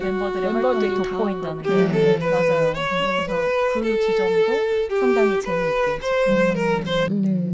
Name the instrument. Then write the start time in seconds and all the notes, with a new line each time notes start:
violin
0.00 F#4
1.62 G4
1.92 A4
2.20 B4
2.74 C#5
3.27 B4
3.82 A4
4.89 G4
5.44 B4
6.01 C5
6.55 A#4
6.86 C5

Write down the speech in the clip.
멤버들의 활동이 돋보인다는 게 네. 맞아요. 네. 그래서 그 지점도 상당히 재미있게 지켜봤습니다. 음.